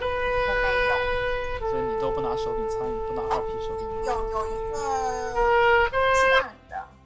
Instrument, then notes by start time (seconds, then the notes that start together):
oboe
0.00 B4
1.60 A4
5.34 A#4
5.92 C5